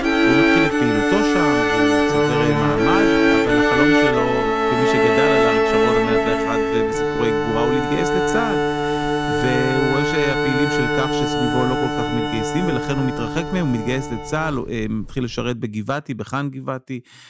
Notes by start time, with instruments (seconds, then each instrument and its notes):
0.00 cello C#4, viola E4, violin A4 G5
0.70 cello D4, viola D4, violin F#5
2.09 cello D3
2.77 cello C#4, viola E4, violin G5
3.47 cello D4, viola D4, violin F#5
4.13 cello A3, viola C#4, violin E5
6.92 cello D3, viola D4, violin F#5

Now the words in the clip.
והוא מתחיל את פעילותו שם והוא צובר אה, מעמד אבל החלום שלו כמי שגדל על אריק שרון המאה ואחד וסיפורי גבורה הוא להתגייס לצה"ל. והוא רואה שהפעילים של כך שסביבו לא כל כך מתגייסים ולכן הוא מתרחק מהם הוא מתגייס לצה"ל אה, מתחיל לשרת בגבעתי בחאן גבעתי.